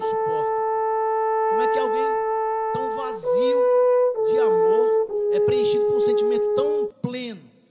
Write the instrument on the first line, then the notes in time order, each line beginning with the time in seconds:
horn
0.00 A4
3.23 B4
4.15 A4
5.09 G#4